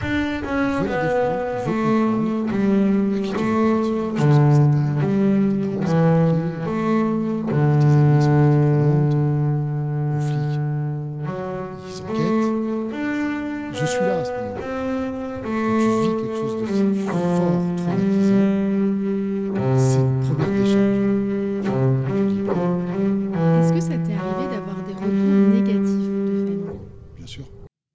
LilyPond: \new Staff \with { instrumentName = "double bass" } { \time 4/4 \tempo 4 = 72 d'8 cis'8 b4 a4 g4 | a4 d4 g4 e4 | a4 d2.~ | d4. fis4 a4 d'8~ |
d'8 b4 c'4 a4. | g8 f4 g2 c8~ | c8 g4. c8 g8 f8 g8 | e4 fis4 g2 | }